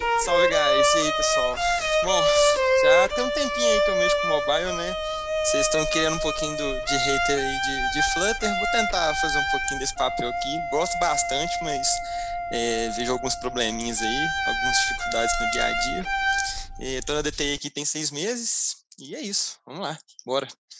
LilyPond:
\new Staff \with { instrumentName = "violin" } { \time 4/4 \tempo 4 = 116 ais'8 c''8 d''4 dis''4 f''8 dis''8 | d''4 c''4 d''2~ | d''4 dis''2.~ | dis''4~ dis''16 f''4 g''4.~ g''16~ |
g''16 f''4 g''2 f''8.~ | f''1~ | f''2. g''4~ | g''4 f''2 g''4 | }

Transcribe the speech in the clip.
Salve, guys. E aí, pessoal? Bom, já tem um tempinho aí que eu mexo com mobile, né? Vocês estão querendo um pouquinho do, de hater aí de, de Flutter, vou tentar fazer um pouquinho desse papel aqui. Gosto bastante, mas é, vejo alguns probleminhas aí, algumas dificuldades no dia a dia. Estou na DTI aqui tem seis meses, e é isso, vamos lá, bora.